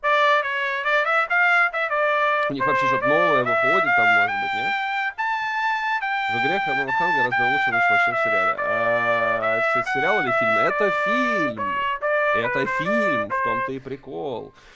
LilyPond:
\new Staff \with { instrumentName = "trumpet" } { \time 4/4 \tempo 4 = 140 d''4 cis''4 d''8 e''8 f''4 | e''8 d''4. c''4 d''4 | e''4 f''4 g''2 | a''2 g''2 |
a''4 g''4 f''4 e''4 | d''2 e''4 fis''4 | e''4 d''2 cis''4 | d''4 b'8 c''8 d''4 c''4 | }